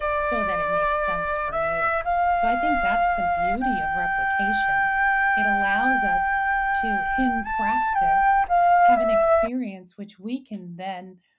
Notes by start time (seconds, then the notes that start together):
0.00 D5
1.51 E5
2.04 F5
3.60 G5
7.44 A5
7.94 G5
8.48 F5
8.96 E5